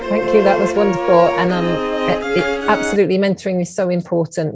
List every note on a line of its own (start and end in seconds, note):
0.00 0.75 A3
0.00 1.46 F4
0.00 0.74 C5
0.74 1.49 A#3
0.74 1.48 A#4
0.74 1.49 C#5
1.46 2.21 C4
1.46 2.21 D#4
1.46 2.96 G#4
1.46 2.21 D#5
2.21 2.95 C#4
2.21 2.59 C#4
2.21 2.58 F5
2.60 2.96 D#4
2.60 2.96 F#5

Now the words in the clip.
Thank you. That was wonderful. And um, it, absolutely mentoring is so important.